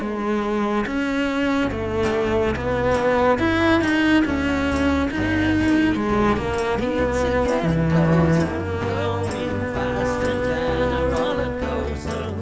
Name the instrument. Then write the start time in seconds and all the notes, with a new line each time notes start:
cello
0.00 G#3
0.86 C#4
1.71 A3
2.55 B3
3.38 E4
3.81 D#4
4.24 C#4
5.10 D#4
5.95 G#3
6.36 A#3
6.79 B3
7.62 E3
8.47 A#3
9.31 B3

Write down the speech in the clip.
Uno, dos, tres y. Every day it's a getting closer, going faster than a roller coaster.